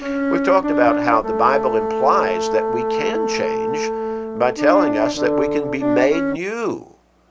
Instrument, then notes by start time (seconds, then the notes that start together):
bassoon
0.00 C#4
0.61 D4
1.22 A3
4.55 D4
5.15 D3
5.79 D4
6.09 C#4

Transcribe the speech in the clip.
We've talked about how the Bible implies that we can change by telling us that we can be made new.